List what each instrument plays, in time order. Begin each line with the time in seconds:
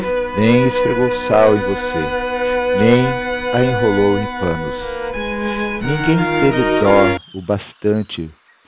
0.00 cello B3, viola D#4, violin B4
1.40 violin F#5
4.80 cello A#3
5.12 cello G#3, violin G#5
5.81 cello D#3, violin A#4 F#5
6.16 viola F4, violin F5
6.51 cello D#4, viola F#4, violin D#5
6.84 cello C#4, viola F4, violin F5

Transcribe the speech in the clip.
nem esfregou sal em você, nem a enrolou em panos. Ninguém teve dó o bastante